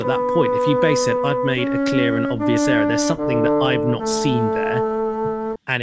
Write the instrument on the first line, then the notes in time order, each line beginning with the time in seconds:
bassoon
0.00 B3
1.55 C#4
2.38 D4
3.16 D3
3.98 A3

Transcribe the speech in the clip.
at that point. If you base it, I've made a clear and obvious error. There's something that I've not seen there, and